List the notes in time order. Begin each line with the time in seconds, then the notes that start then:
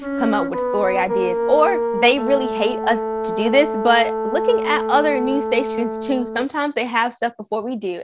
0.00 C#4
0.51 B3
1.08 A#3
2.15 A3